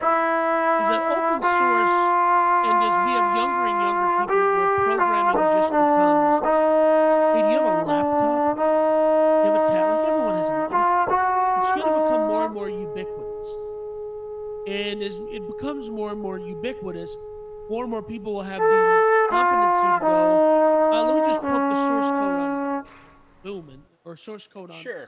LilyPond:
\new Staff \with { instrumentName = "trombone" } { \time 4/4 \tempo 4 = 84 e'2 f'2~ | f'2 g'4 f'8 dis'8 | d'4 dis'2 d'4 | dis'2. f'8 fis'8~ |
fis'8 dis'4 gis'2~ gis'8~ | gis'1~ | gis'2 a'4 f'4 | dis'2 cis'2 | }